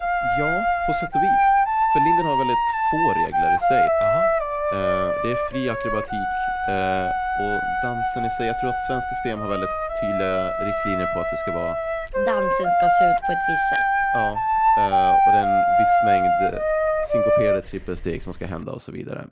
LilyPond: \new Staff \with { instrumentName = "flute" } { \time 4/4 \tempo 4 = 109 f''2 g''4 a''4 | ais''4 a''4 g''8 f''8 e''4 | d''2 cis''4 fis''4~ | fis''1~ |
fis''4 dis''4 e''2~ | e''2 c''4 f''4 | g''2 a''4 g''4 | f''2 dis''4 d''4 | }